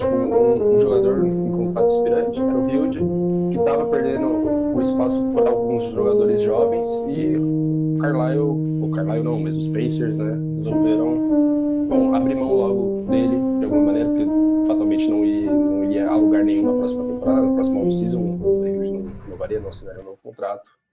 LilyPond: \new Staff \with { instrumentName = "tuba" } { \time 4/4 \tempo 4 = 101 c'8 ais8 gis8 g8 f4 ais4 | c'4 f4 ais4 dis'8 d'8 | c'4 ais4 gis4 ais4 | dis1~ |
dis2 dis'4 d'4 | c'4 g4 c'4 d'4 | dis'2 d'4 dis'4 | b4 c'4 f4 g4 | }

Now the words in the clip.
Tipo, um, um jogador em contrato expirante, era o Hilde, que estava perdendo o espaço para alguns jogadores jovens e o Carlisle, ou Carlisle não, mas os Pacers, né, resolveram, bom, abrir mão logo dele de alguma maneira, porque fatalmente não iria, não iria a lugar nenhum na próxima temporada, na próxima off-season, o Rio não renovaria, não assinaria um novo contrato.